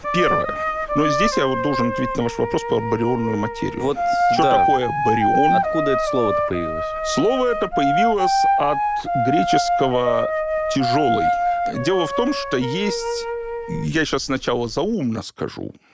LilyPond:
\new Staff \with { instrumentName = "flute" } { \time 4/4 \tempo 4 = 138 d''4 dis''4 d''4 c''4~ | c''4 ais'2.~ | ais'4 f''4 g''4 gis''4 | g''4 dis''4 d''4 dis''4~ |
dis''4.~ dis''16 f''4 g''4 gis''16~ | gis''8. f''2 dis''4~ dis''16~ | dis''8. f''2~ f''16 cis''4~ | cis''4 ais'2. | }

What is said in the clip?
Первое. Но здесь я вот должен ответить на ваш вопрос про барионную материю. Вот, Что да. такое барион? Откуда это слово-то появилось? Слово это появилось от греческого «тяжелый». Дело в том, что есть я сейчас сначала заумно скажу.